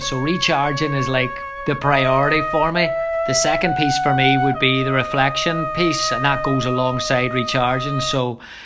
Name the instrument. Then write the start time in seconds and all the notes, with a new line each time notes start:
flute
0.00 C#5
1.81 D#5
2.73 E5
3.62 F#5
4.53 D#5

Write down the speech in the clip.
So recharging is like the priority for me. The second piece for me would be the reflection piece, and that goes alongside recharging. So